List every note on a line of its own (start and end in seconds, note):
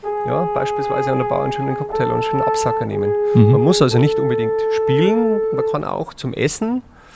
0.02 1.90 G#4
1.90 2.87 A4
2.91 3.88 G#4
3.89 5.81 A4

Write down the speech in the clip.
ja, beispielsweise an der Bar einen schönen Cocktail und einen schönen Absacker nehmen. Mhm. Man muss also nicht unbedingt spielen, man kann auch zum Essen